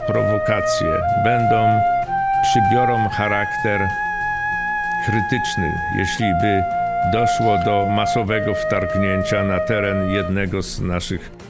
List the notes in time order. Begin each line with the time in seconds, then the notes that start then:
0.00 D#5
1.01 F5
2.05 G5
3.08 G#5
6.19 F5
8.27 D#5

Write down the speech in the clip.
prowokacje będą przybiorą charakter krytyczny, jeśli by doszło do masowego wtargnięcia na teren jednego z naszych